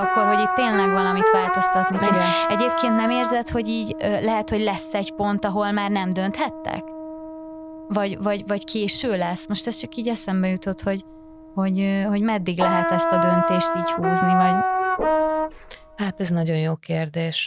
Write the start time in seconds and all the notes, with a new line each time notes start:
0.01 F#4
0.72 G4
1.19 A4
1.46 F#4
1.95 E4
3.38 D#4
12.60 E4
14.02 F#4
15.01 D#4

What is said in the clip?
akkor, hogy itt tényleg valamit változtatni kell. Igen. Egyébként nem érzed, hogy így lehet, hogy lesz egy pont, ahol már nem dönthettek? Vagy, vagy, vagy késő lesz? Most ez csak így eszembe jutott, hogy, hogy, hogy meddig lehet ezt a döntést így húzni, vagy Hát ez nagyon jó kérdés.